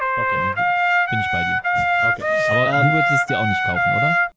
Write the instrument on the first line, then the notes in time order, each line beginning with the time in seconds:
trumpet
0.00 C5
0.56 F5
1.07 F#5
1.63 F5
2.20 D#5
2.71 F5
3.27 F#5
3.75 F5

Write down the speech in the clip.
Okay. Bin ich bei dir. Okay. Aber ähm, du würdest es dir auch nicht kaufen, oder?